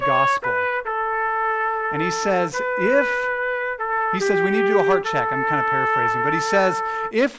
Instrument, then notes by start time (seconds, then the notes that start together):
trumpet
0.00 C#5
0.42 B4
0.85 A4
2.53 B4
3.78 A4
4.20 G4
5.04 A4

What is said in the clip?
Gospel. And he says, if, he says we need to do a heart check. I'm kind of paraphrasing, but he says, if